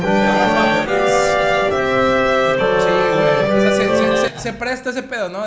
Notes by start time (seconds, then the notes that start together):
0.00 G3 D4 B4 G5
0.45 A3 C#5
0.83 B3 G4 D5 F5
1.70 C4 C5 E5
2.57 F#3 A4 D5
3.43 G3 G4 B4
3.86 A3 C5